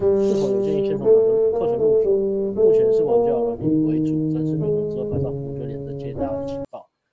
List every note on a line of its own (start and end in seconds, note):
0.00 1.00 G3
1.03 1.52 A3
1.52 1.78 A#3
1.78 2.03 A3
2.03 2.55 G3
2.56 3.07 A3
3.07 3.58 A#3
3.61 4.60 D#3
4.60 5.11 G#3
5.12 6.14 C#3
6.17 6.65 C#4